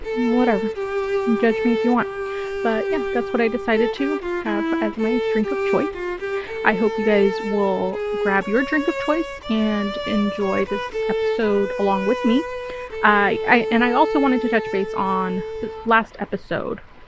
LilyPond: \new Staff \with { instrumentName = "violin" } { \time 4/4 \tempo 4 = 121 a'4. g'4. a'4 | g'2.~ g'8 a'8 | g'8 f'8 e'4 a'4 g'4 | f'8 g'8 a'2. |
gis'4 cis''2 d''4~ | d''4 cis''8 b'8 a'4 b'4~ | b'2 a'2~ | a'1 | }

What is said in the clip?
Whatever. Judge me if you want. But yeah, that's what I decided to have as my drink of choice. I hope you guys will grab your drink of choice and enjoy this episode along with me. Uh, I and I also wanted to touch base on this last episode